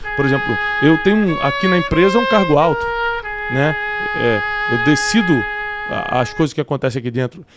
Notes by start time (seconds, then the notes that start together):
0.03 G#4
1.27 C#5
1.90 C5
2.60 A#4
3.23 G#4